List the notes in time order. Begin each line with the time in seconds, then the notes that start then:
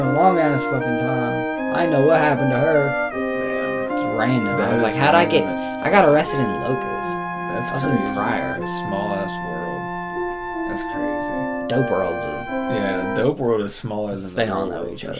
0.00 D4 F4 A#4 F5
0.78 D#4 G5
1.56 C4 C5 G#5
2.33 B3 D4 D5 G5
2.75 F5
3.10 C4 G4 C5 D#5
3.87 D4 F4 F5
4.31 A#4
4.67 D#4 G5
5.07 D4
5.45 C4 C5
5.84 A#3
6.22 G#3 F4 G#5
6.66 G3
7.03 F3
7.80 C4 G5
8.21 E4
8.55 F3 F4 A5
10.15 F4
10.52 E4
10.91 D4 D5
11.31 C4
11.69 A#3 G5
12.46 C4 E4 C5
12.86 A#4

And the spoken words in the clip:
in a long ass fucking time. I know what happened to her. Damn. It's random. I was like, how'd I get? I got arrested in Locust. That's I was in crazy. Pryor. A small ass world. That's crazy. Dope world's a, Yeah, dope world is smaller than they all know each other.